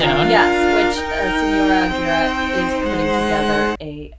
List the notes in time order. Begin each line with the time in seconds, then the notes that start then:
0.00 D4 F4 A#4 F5
0.94 D#4 G5
1.88 C4 C5
2.83 G#3 F#5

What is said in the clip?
Yeah. Yes, which uh, Senora Aguirre is putting together a.